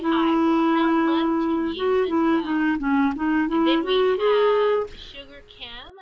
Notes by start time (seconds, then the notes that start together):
0.00 E4
1.75 F#4
2.07 E4
2.42 D#4
2.78 C#4
3.15 D#4
3.48 E4
3.83 F#4
4.17 G#4